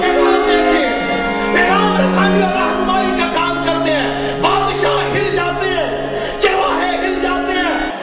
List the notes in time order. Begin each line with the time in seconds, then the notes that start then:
0.00 C#4 F4 G#4 F5
0.41 C4 D#4
0.83 A#3 C#4 A#4
1.25 G#3
1.67 F#3 D#5
2.51 G#3 C4 G#4
3.33 C#3 C#4 F5
6.66 C#4
7.49 D#4 F#5